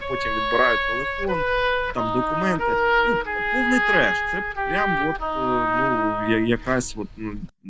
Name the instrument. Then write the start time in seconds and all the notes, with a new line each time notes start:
oboe
0.00 C#5
1.27 B4
1.95 D#4
2.59 A#4
3.25 G#4
4.55 G4
5.19 D#4